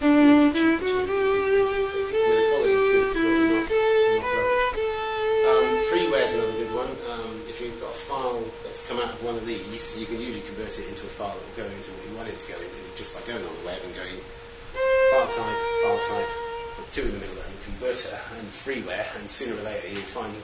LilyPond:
\new Staff \with { instrumentName = "violin" } { \time 4/4 \tempo 4 = 114 d'4 e'8 fis'8 g'2 | a'4 g'4 e'4 a'4 | b'4 a'2.~ | a'4 ais'2.~ |
ais'1~ | ais'1~ | ais'1 | c''4 ais'2. | }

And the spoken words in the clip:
really cheap and cheery and do the business basically. I mean, the quality is good as well, not, not rubbish. Um, freeware is another good one. Um, if you've got a file that's come out of one of these, you can usually convert it into a file that will go into what you want it to go into just by going on the web and going file type, file type, put two in the middle and converter and freeware, and sooner or later you'll find